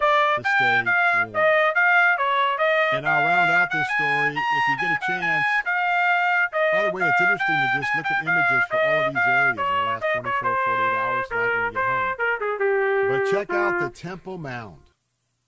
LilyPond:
\new Staff \with { instrumentName = "trumpet" } { \time 4/4 \tempo 4 = 138 d''4 g''4 f''4 dis''4 | f''4 cis''4 dis''4 f''4~ | f''8 fis''8 gis''4 ais''4 gis''8 fis''8 | gis''4 f''2 dis''4 |
f''4 g''4 gis''8 g''8 f''4 | dis''4 f''4 cis''4 dis''8 cis''8 | c''2 ais'4 c''4 | ais'8 gis'8 g'2 f'4 | }